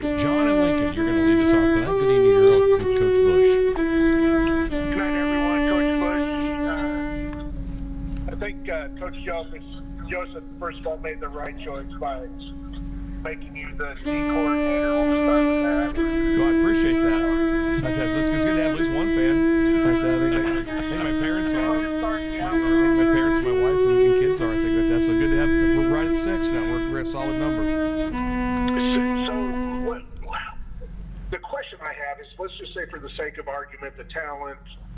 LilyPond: \new Staff \with { instrumentName = "viola" } { \time 4/4 \tempo 4 = 64 d'4 e'4 g'4 fis'4 | e'4 d'2. | cis'1~ | cis'2. d'4~ |
d'4 e'2 dis'4 | e'2 dis'2 | e'4 fis'4 e'2~ | e'4 dis'4 b2 | }